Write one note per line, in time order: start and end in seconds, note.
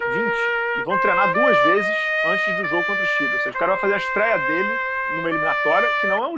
0.00 0.88 A#4
0.90 1.34 C5
1.34 1.75 D5
1.75 2.62 D#5
2.62 3.51 D5
3.54 5.30 C5
5.30 6.18 D5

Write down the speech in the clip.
20 e vão treinar duas vezes antes do jogo contra o Chile. Ou seja, o cara vai fazer a estreia dele numa eliminatória, que não é um